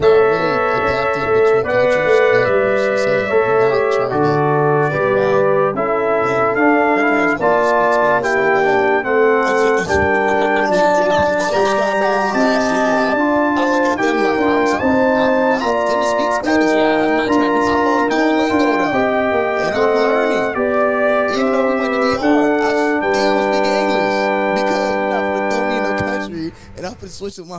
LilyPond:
<<
  \new Staff \with { instrumentName = "trumpet" } { \time 4/4 \tempo 4 = 73 e''2 fis''4 e''4~ | e''4 d''2 e''4 | f''4 a''4 g''4 fis''4 | g''4 a''4 ais''4 a''4~ |
a''4 g''4 a''4 ais''4 | g''4 ais''4 g''2 | fis''4 d''4 e''4 fis''4 | g''1 | }
  \new Staff \with { instrumentName = "horn" } { \time 4/4 cis''2 d''2 | cis''4 a'4 b'4 a'4~ | a'4 d''4 g'4 a'4 | ais'4 d''2 dis''4 |
d''8 c''8 ais'4 c''4 d''4 | ais'2. dis''4~ | dis''4 d''4 c''8 b'8 a'4 | b'1 | }
  \new Staff \with { instrumentName = "trombone" } { \time 4/4 a'2 b'2 | a'8 g'8 fis'4 g'4 e'4 | d'8 e'8 f'4 e'8 d'8 c'4 | d'2 g'2 |
f'4 g'8 f'8 dis'4 f'4 | dis'4 f'4 dis'8 f'8 g'4 | c'4 g'2 d'4~ | d'1 | }
  \new Staff \with { instrumentName = "tuba" } { \time 4/4 a8 b8 cis'8 a8 b8 a8 g4 | a4 d4 g4 cis'4 | d'4 ais2 a4 | g4 fis4 g4 c'4 |
d'4 dis'8 d'8 c'4 ais4 | dis'4 d'4 dis'8 d'8 c'8 ais8 | a4 b4 c'4 d'4 | g1 | }
>>